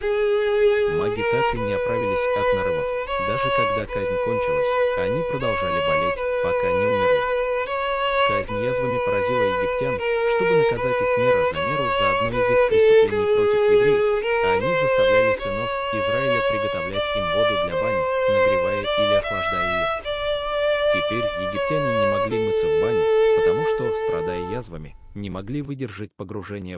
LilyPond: \new Staff \with { instrumentName = "violin" } { \time 4/4 \tempo 4 = 78 gis'4. ais'8 b'2 | cis''4 b'2 cis''4 | b'2 cis''4 b'4~ | b'4 ais'4 b'4 cis''4 |
b'8 a'8 gis'4. ais'8 c''4 | cis''2 d''4 c''4~ | c''8 d''8 e''4 d''2 | cis''4 a'2. | }